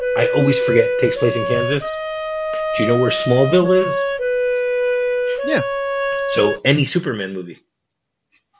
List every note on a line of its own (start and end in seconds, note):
0.00 1.16 B4
1.16 1.76 C#5
1.79 3.59 D#5
3.61 4.19 C#5
4.19 5.37 B4
5.37 6.57 C#5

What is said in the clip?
I always forget takes place in Kansas. Do you know where Smallville is? Yeah. So any Superman movie.